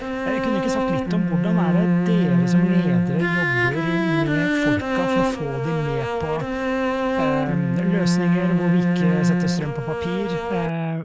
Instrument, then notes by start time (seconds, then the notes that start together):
cello
0.00 C4
1.06 F3
3.19 F4
3.74 E4
4.27 D4
4.80 C4
5.33 A#3
6.40 C4
7.47 F3
9.62 A#3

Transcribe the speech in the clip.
Jeg kunne ikke sagt litt om hvordan er det dere som ledere jobber med folka for å få dem med på eh, løsninger hvor vi ikke setter strøm på papir? Eh,